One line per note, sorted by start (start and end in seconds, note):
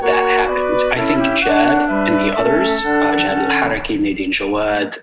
0.00 0.46 A#3
0.00 0.94 F#4
0.00 0.47 C#5
0.00 0.47 F#5
0.46 0.93 B3
0.46 0.95 B4
0.46 0.94 D5
0.94 1.41 C#4
0.94 1.42 E4
0.94 1.18 A4
0.94 1.41 E5
1.19 1.40 G4
1.40 2.36 D4
1.40 1.89 D4
1.40 1.87 F#4
1.40 1.86 F#5
1.86 2.35 G3
1.86 2.35 B4
1.86 2.80 E5
2.35 2.82 A3
2.35 2.81 C#4
2.35 3.76 A4
2.81 3.76 D3
2.81 3.27 D4
2.81 3.75 F#5
3.27 3.74 C#4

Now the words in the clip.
that happened, I think Jad and the others, uh, Jad Al Haraki, Nadine Jawad,